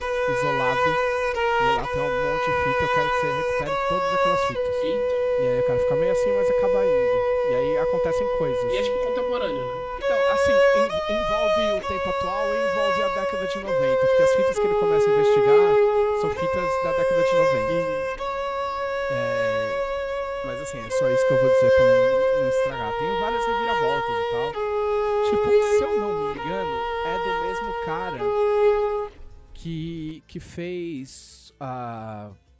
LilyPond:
\new Staff \with { instrumentName = "violin" } { \time 4/4 \tempo 4 = 66 b'4. ais'8 b'2 | cis''4 b'2.~ | b'2. cis''4 | dis''4 cis''2 c''4 |
gis'2 c''2 | cis''2. c''4~ | c''4 ais'2 gis'4~ | gis'4 ais'2 gis'4 | }